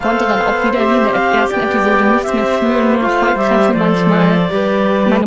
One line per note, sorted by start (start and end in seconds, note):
0.00 0.37 A3
0.00 0.76 A4
0.00 1.48 C5
0.00 0.73 F5
0.38 0.74 B3
0.73 1.49 C4
0.73 3.01 G4
0.73 1.11 E5
1.11 1.49 F5
1.48 2.25 B3
1.48 2.23 D5
1.48 2.23 G5
2.23 2.62 C4
2.23 4.51 C5
2.23 2.98 E5
2.62 3.00 B3
3.01 3.35 A3
3.01 3.35 F4
3.01 3.37 F5
3.35 3.72 G3
3.35 3.73 G4
3.35 3.73 E5
3.73 4.49 F3
3.73 4.49 A4
3.73 5.22 D5
4.49 5.22 G3
4.49 5.22 G4
4.49 5.22 B4